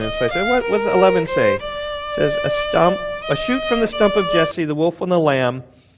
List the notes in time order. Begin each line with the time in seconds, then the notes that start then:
0.00 D#5
0.30 F5
0.59 A#4
1.26 C5
1.59 D5
3.21 D#5
3.92 D5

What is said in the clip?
And so I said, what, what does 11 say? It says, a stump, a shoot from the stump of Jesse, the wolf and the lamb,